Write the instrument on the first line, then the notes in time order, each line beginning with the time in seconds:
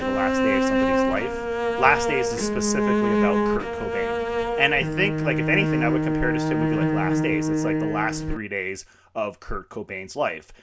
cello
0.00 C4
1.17 A#3
2.39 G#3
3.62 A#3
4.81 D#3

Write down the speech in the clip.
or the last day of somebody's life. Last Days is specifically about Kurt Cobain. And I think, like, if anything, I would compare this to a movie like Last Days. It's like the last three days of Kurt Cobain's life.